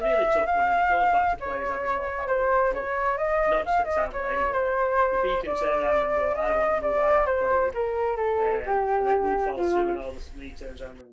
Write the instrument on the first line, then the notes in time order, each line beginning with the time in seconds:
flute
0.00 E5
0.46 F5
1.40 C#5
2.27 C5
2.74 C#5
3.17 D#5
3.65 F5
3.84 D#5
4.12 C#5
4.52 C5
5.46 D5
6.35 D#5
6.82 D5
7.26 C5
7.74 A#4
8.16 A4
8.65 G4
9.55 F4